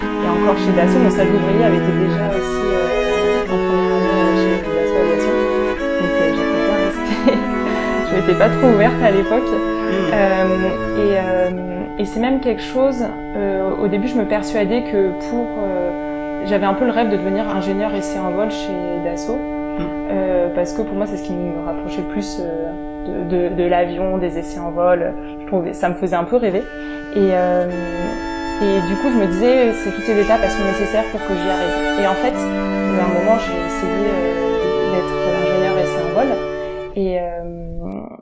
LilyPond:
<<
  \new Staff \with { instrumentName = "violin" } { \time 4/4 \tempo 4 = 52 gis'2 dis''4 cis''4 | b'4 cis''8 d''8 e''2 | cis''2 fis''2~ | fis''1~ |
fis''1~ | fis''1 | a''4. g''4. fis''4 | e''2 d''2 | }
  \new Staff \with { instrumentName = "violin" } { \time 4/4 dis'4 e'4 fis'8 gis'8 a'4 | gis'8 fis'8 e'4. fis'8 gis'4 | a'1~ | a'1~ |
a'1~ | a'1~ | a'2 cis''4 a'4 | b'4 a'2. | }
  \new Staff \with { instrumentName = "viola" } { \time 4/4 b2. fis'8 e'8 | dis'4 cis'4 b4 e'4~ | e'2 d'2~ | d'1~ |
d'1~ | d'1 | e'2. d'4~ | d'4 cis'4 fis'2 | }
  \new Staff \with { instrumentName = "cello" } { \time 4/4 gis8 fis8 e4 b4 fis4 | gis4 a4 gis4 e4 | a4 a,4 d2~ | d1~ |
d1~ | d2. d'4 | cis'2 a4 d'4 | g4 a4 d2 | }
>>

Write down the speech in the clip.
et encore chez Dassault. Mon stage ouvrier avait été déjà aussi en première année chez Dassault Aviation. Donc euh, j'étais bien restée. je m'étais pas trop ouverte à l'époque. Hmm. Euh, et, euh, et c'est même quelque chose. au début, je me persuadais que pour, j'avais un peu le rêve de devenir ingénieur essai en vol chez Dassault, hmm. parce que pour moi, c'est ce qui me rapprochait le plus. de, de, de l'avion, des essais en vol, je trouvais ça me faisait un peu rêver. Et, et du coup, je me disais, c'est toutes ces étapes, elles sont nécessaires pour que j'y arrive. Et en fait, à un moment, j'ai essayé euh, d'être ingénieur essai en vol. Et, euh,